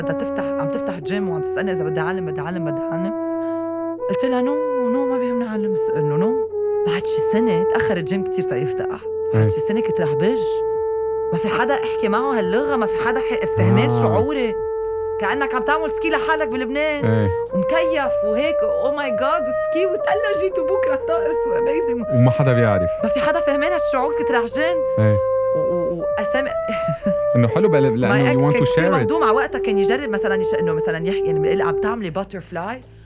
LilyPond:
\new Staff \with { instrumentName = "horn" } { \time 4/4 \tempo 4 = 60 cis'4 fis'4. e'4. | b'4. a'4 gis'8 a'4 | fis'4 a'2.~ | a'1~ |
a'4 ais'8 c''8 d''4 dis''4 | d''8 c''8 ais'4 dis''4 d''4 | ais'8 c''4. d''8 e''8 d''8 a'8 | b'4 a'8 g'8 a'4 g'4 | }